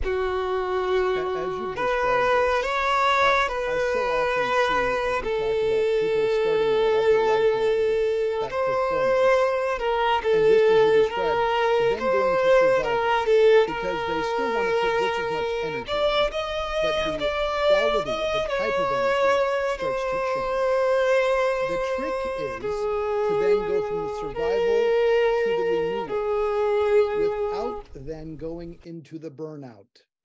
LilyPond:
\new Staff \with { instrumentName = "violin" } { \time 4/4 \tempo 4 = 69 fis'2 b'4 cis''4 | b'2 a'2~ | a'4.~ a'16 c''4. ais'8 a'16~ | a'8. ais'4 c''4 ais'8 a'8 ais'16~ |
ais'2~ ais'16 d''8 dis''4 d''16~ | d''8. dis''8 cis''4. c''4~ c''16~ | c''2 gis'2 | ais'2 gis'2 | }